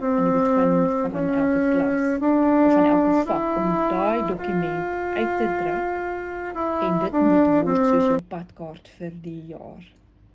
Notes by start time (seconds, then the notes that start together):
0.00 C4
1.13 C#4
2.20 D4
3.25 E4
4.38 F4
6.55 E4
7.12 D4
7.65 C4